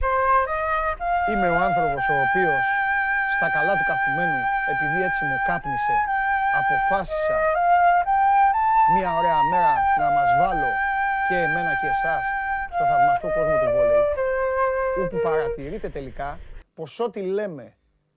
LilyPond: \new Staff \with { instrumentName = "flute" } { \time 4/4 \tempo 4 = 123 c''4 dis''4 f''2 | g''1~ | g''2.~ g''8 gis''8~ | gis''8 g''2 dis''4 f''8~ |
f''8 g''4 a''4 ais''4 a''8 | g''8 f''4 g''2~ g''8~ | g''2 f''4 dis''4 | d''4 c''2 ais'4 | }